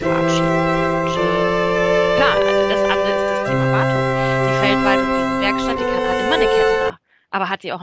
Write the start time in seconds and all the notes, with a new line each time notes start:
0.00 E3 G4 C5 E5
1.14 F3 A4 D5
2.29 G3 G4 B4
3.45 C3 C5 E5
4.61 C4
5.75 B3 A4 F#5
6.36 A3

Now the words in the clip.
verabschieden. Und äh, klar, das andere ist das Thema Wartung. Die Feldwald- und Wiesenwerkstatt, die kann, hat immer eine Kette da, aber hat sie auch